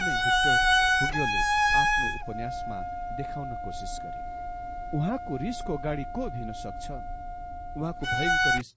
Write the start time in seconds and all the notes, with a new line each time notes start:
0.00 F#5
1.13 G#5
2.21 F5
8.03 F#5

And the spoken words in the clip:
नै भिक्टर हुग्योले आफ्नो उपन्यासमा देखाउन कोसिस गरे। उहाँको रिसको अगाडि को भिन सक्छ? उहाँको भयंकर रिस